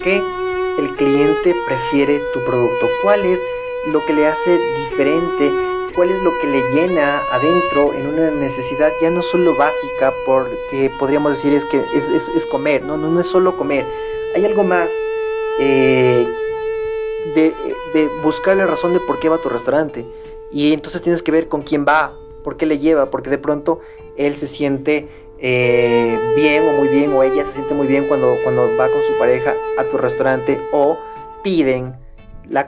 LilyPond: \new Staff \with { instrumentName = "violin" } { \time 4/4 \tempo 4 = 61 fis'4 gis'8 ais'8 b'2 | ais'4 fis'4 b'4 cis''4 | b'2. ais'4~ | ais'4 fis'4 a'2~ |
a'2 b'2 | a'1~ | a'2 ais'8 a'4 g'8 | a'1 | }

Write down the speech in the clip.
qué el cliente prefiere tu producto, cuál es lo que le hace diferente cuál es lo que le llena adentro en una necesidad ya no solo básica, porque podríamos decir es que es, comer, ¿no? ¿no? No es solo comer. Hay algo más eh, de, de, buscar la razón de por qué va a tu restaurante. Y entonces tienes que ver con quién va, por qué le lleva, porque de pronto él se siente eh, bien o muy bien, o ella se siente muy bien cuando, cuando va con su pareja a tu restaurante, o piden la